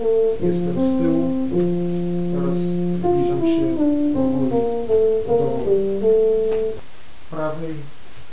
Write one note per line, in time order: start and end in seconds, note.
0.00 0.38 A3
0.42 0.75 F3
0.75 1.50 C4
1.52 3.02 F3
3.03 3.39 F4
3.39 3.76 E4
3.76 4.14 D4
4.15 4.50 C4
4.50 4.87 A#3
4.87 5.25 A3
5.27 5.65 A#3
5.65 6.00 G3
6.00 6.75 A3